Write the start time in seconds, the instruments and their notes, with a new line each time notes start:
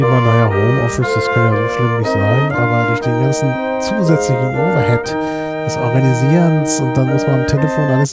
0.00 tuba A#3, trombone F4, horn A#4, trumpet D5
0.49 tuba G3, trombone G4, trumpet D#5
1.00 tuba A3, trombone F4, horn C5, trumpet F5
1.50 tuba A#3, trumpet D5
1.77 horn A#4
2.03 tuba C4, trombone D#4, trumpet D#5
2.26 horn A4
2.50 tuba D4, trombone F4, horn A#4, trumpet F5
3.01 trombone D#4, tuba D#4, trumpet G5
3.51 tuba C4, horn C5
4.03 tuba G#3, trumpet F5
4.53 tuba A#3, trombone D4, horn A#4
5.03 tuba D#3, trombone D#4, trumpet G5
6.56 tuba D#4
7.05 tuba D4, trombone A#4, horn D#5
7.55 tuba C4, trombone C5, trumpet A5